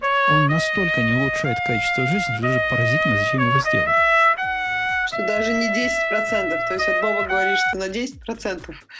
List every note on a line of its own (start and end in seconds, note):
0.01 0.48 C#5
0.48 1.44 D#5
1.44 2.41 F5
2.42 3.38 D#5
3.38 3.62 C#5
3.64 3.86 D#5
3.86 4.34 E5
4.37 5.09 F#5
5.11 6.78 E5
6.78 7.02 D#5
7.02 7.26 E5
7.28 7.73 F#5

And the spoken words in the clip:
Он настолько не улучшает качество жизни, что даже поразительно, зачем его сделали. Что даже не 10%. То есть вот Боба говорит, что на 10%